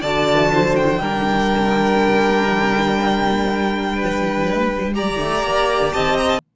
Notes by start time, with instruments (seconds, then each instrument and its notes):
0.00 cello D3, viola F#4, violin D5 A5
0.53 violin C5
0.75 violin G5
1.00 cello G3, viola D4, violin A#4
3.95 violin B4
4.94 viola G4, violin D5 A#5
5.19 cello A3
5.43 cello A#3
5.92 cello C4, violin D#5 A5
6.17 violin A#5
6.29 violin A5